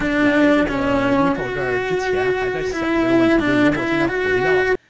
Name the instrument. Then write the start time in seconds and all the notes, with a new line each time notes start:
cello
0.00 D4
0.68 C#4
1.35 F#4
2.72 E4
3.39 D4
3.75 E4
4.08 F#4